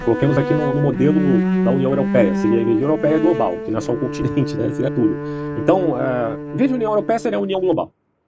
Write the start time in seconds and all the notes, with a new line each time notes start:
0.00 B3
0.95 F#3
1.89 G3
2.81 A3
3.75 D3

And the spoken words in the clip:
Coloquemos aqui no, no, modelo da União Europeia. Seria, vez de Europeia, global, que não é só o continente, né? Seria tudo. Então, é, em vez de União Europeia, seria a União Global.